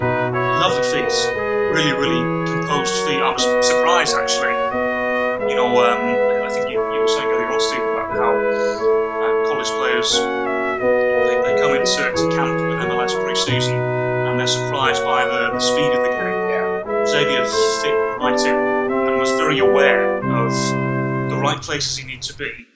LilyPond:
<<
  \new Staff \with { instrumentName = "trumpet" } { \time 4/4 \tempo 4 = 89 b'8 cis''8 dis''2 cis''4~ | cis''4 dis''4 cis''4 dis''4 | e''2 cis''2 | b'4 cis''2 fis''8 e''8 |
dis''4 e''8 dis''8 cis''2 | b'2 fis''4 dis''4~ | dis''4 e''4 c''4 d''4 | e''4 d''4 c''2 | }
  \new Staff \with { instrumentName = "horn" } { \time 4/4 fis'4 b'2. | ais'4 b'4 cis''4 b'4~ | b'2 a'2 | b'4 a'2 fis'4~ |
fis'4 b'2 ais'4 | fis'2 cis''4 b'4 | a'4 b'4 a'4 g'4~ | g'4. f'8 e'2 | }
  \new Staff \with { instrumentName = "trombone" } { \time 4/4 dis'8 e'8 fis'4 gis'2 | fis'1 | b2 e'2~ | e'2. cis'4 |
b2 gis'4 fis'8 e'8 | dis'2 fis'2~ | fis'4 e'2 d'4 | c'4 b4 g2 | }
  \new Staff \with { instrumentName = "tuba" } { \time 4/4 b,4 b8 ais8 gis8 fis8 e4 | fis4 b4 ais4 b4 | gis2 a2 | gis4 a2 ais4 |
b8 ais8 gis8 fis8 e4 fis4 | b,2 ais4 b4 | fis4 gis4 a4 b4 | c'4 g4 c2 | }
>>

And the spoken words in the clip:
lovely feet, really, really composed feet. I was surprised actually. You know, um, I, I think you, you were saying earlier on, Steve, about how uh, college players they, they come into to camp with MLS pre-season and they're surprised by the, the speed of the game. Yeah, Xavier fit right in and was very aware of the right places he needed to be.